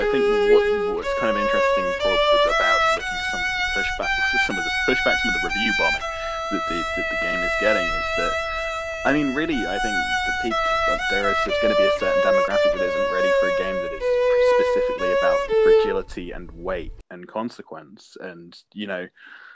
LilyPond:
\new Staff \with { instrumentName = "violin" } { \time 4/4 \tempo 4 = 120 gis'2 cis''2 | d''4 e''4 fis''2 | g''4 fis''2 g''4 | e''1~ |
e''2. fis''4~ | fis''4 e''4 fis''8 e''8 d''4 | cis''4 d''8 cis''2~ cis''8 | b'2 cis''4 a'4 | }